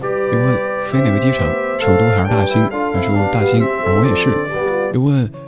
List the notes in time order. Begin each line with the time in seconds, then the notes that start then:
0.00 G3 G4 B4 D5
0.90 C4 C5 E5
1.36 B3
1.79 A3 A4 F5
2.24 G3 D4 B4 G5
2.49 E4
2.69 D4 F4 A4 F5
2.93 C4 E4
3.14 B3 D4 G4
3.37 G3 B3
3.57 C4 E5
3.81 A3 A4
4.04 F3 D5
4.27 D3
4.48 G3 B3 G4
4.69 F4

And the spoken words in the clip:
又问飞哪个机场，首都还是大兴？他说大兴。我说我也是。又问